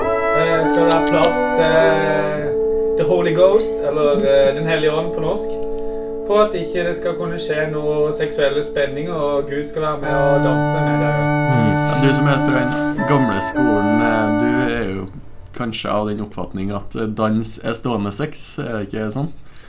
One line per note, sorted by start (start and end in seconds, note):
0.00 0.60 C#4
0.00 0.59 E4
0.00 1.18 A4
0.00 0.59 E5
0.59 2.36 D4
0.59 1.19 D4
0.59 1.76 F#5
1.20 1.78 B3
1.20 2.34 B4
1.76 2.37 G3
1.76 10.00 E5
2.34 10.01 A3
2.34 10.00 C#4
2.34 14.69 A4
10.01 12.35 D3
10.01 12.96 D4
10.01 12.97 F#5
12.35 12.94 D4
12.96 13.52 C#4
12.96 13.54 E4
12.96 13.54 A5
13.52 14.70 D4
13.52 14.71 D4
13.52 14.72 F#5